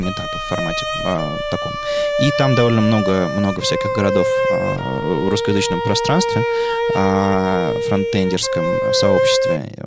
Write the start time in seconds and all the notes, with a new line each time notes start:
0.02 D#5
1.18 D5
3.59 C5
4.77 A#4
8.42 C5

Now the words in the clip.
метапы в формате э, таком. И там довольно много, много всяких городов э, в русскоязычном пространстве, э, фронтендерском сообществе,